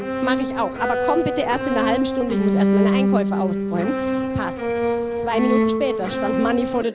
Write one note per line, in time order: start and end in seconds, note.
0.00 0.76 C4
0.77 1.53 B3
1.55 2.29 C4
2.29 3.81 G3
3.82 4.57 C4
4.57 5.30 A#3
5.30 6.06 A3
6.08 6.83 C4